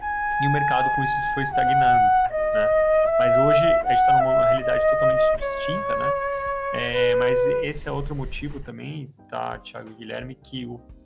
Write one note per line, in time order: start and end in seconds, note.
0.00 1.50 G#5
1.50 2.27 F#5
2.30 3.05 D#5
3.05 3.82 E5
3.83 4.20 F#5
4.20 4.58 E5
4.60 5.37 D#5
5.39 6.92 C#5
6.92 7.69 B4